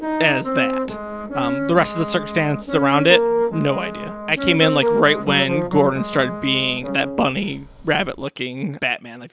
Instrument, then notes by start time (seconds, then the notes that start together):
bassoon
0.00 D#4
0.43 C4
0.87 G#3
1.28 C#4
1.76 G#3
2.67 C#4
3.08 A#3
3.50 G#3
4.35 C#4
4.59 C4
4.80 A#3
5.04 G#3
5.25 F#3
5.46 F3
5.71 F#3
5.93 G#3
6.81 C#3